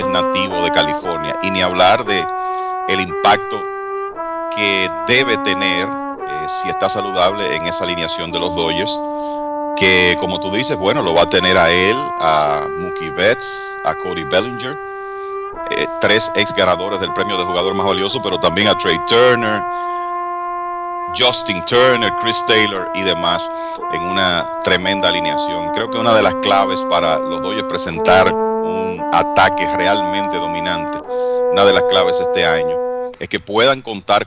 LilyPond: \new Staff \with { instrumentName = "trombone" } { \time 4/4 \tempo 4 = 58 c'8 d'8 e'4 fis'4 g'4 | e'4 cis'4 fis'4 e'4 | d'2. f'4 | g'2. e'4~ |
e'8 f'8 g'8 e'8 f'2~ | f'8 e'8 f'4 e'4 f'8 e'8 | d'4 c'2 a4 | d'2 b2 | }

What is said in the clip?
es nativo de California. Y ni hablar de el impacto que debe tener eh, si está saludable en esa alineación de los Dodgers. Que como tú dices, bueno, lo va a tener a él, a Mookie Betts, a Cody Bellinger, eh, tres ex ganadores del premio de jugador más valioso, pero también a Trey Turner, Justin Turner, Chris Taylor y demás en una tremenda alineación. Creo que una de las claves para los Dodgers presentar un ataque realmente dominante, una de las claves este año, es que puedan contar